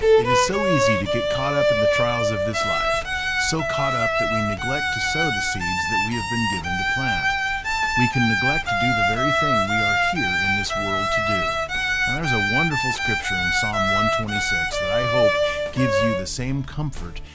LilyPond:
\new Staff \with { instrumentName = "violin" } { \time 4/4 \tempo 4 = 118 a'8 b'8 cis''4 d''2~ | d''4 e''4 fis''4 e''4~ | e''4 fis''2 a''4 | ais''4 g''2 a''4 |
g''4 f''4 e''4 f''4 | g''4 e''2 fis''4 | g''4 a''8 g''8 fis''4 e''4 | fis''4 d''2 cis''4 | }